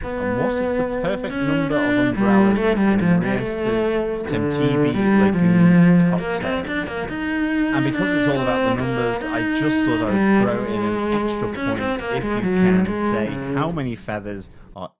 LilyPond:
\new Staff \with { instrumentName = "cello" } { \time 4/4 \tempo 4 = 140 b2. cis'4 | d'4 g4 a8 g8 f8 g8 | a2 d4. g8~ | g8 f2 ais8 c'8 d'8 |
ais8 dis'2 d'4 c'8~ | c'8 ais4 dis'2 g8~ | g8 gis2~ gis8 cis'8 c'8 | ais8 gis8 fis4 gis4 cis4 | }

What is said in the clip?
And what is the perfect number of umbrellas in Rios's Temtibi Lagoon cocktail? And because it's all about the numbers, I just thought I would throw in an extra point if you can say how many feathers are